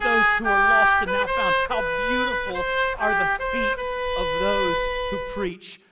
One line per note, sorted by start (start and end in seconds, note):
0.00 0.40 G#4
0.44 1.06 G4
1.06 1.26 B4
1.26 1.68 C5
1.69 2.53 B4
2.53 2.96 C5
2.99 3.39 G4
3.39 3.77 C5
3.77 5.46 B4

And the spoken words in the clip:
those who are lost and now found. How beautiful are the feet of those who preach